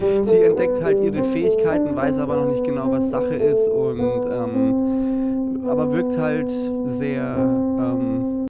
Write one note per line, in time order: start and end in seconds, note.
0.00 0.26 G3
0.26 0.54 A3
0.56 0.83 B3
0.83 1.12 G3
1.16 1.41 C4
1.41 1.70 A3
1.70 1.98 D4
1.99 2.28 C4
2.28 2.83 B3
2.83 3.11 C4
3.12 3.38 B3
3.38 3.95 A3
3.98 4.53 B3
4.53 5.63 C4
5.63 7.33 B3
7.34 8.48 C4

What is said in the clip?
sie entdeckt halt ihre Fähigkeiten, weiß aber noch nicht genau, was Sache ist und ähm, aber wirkt halt sehr ähm,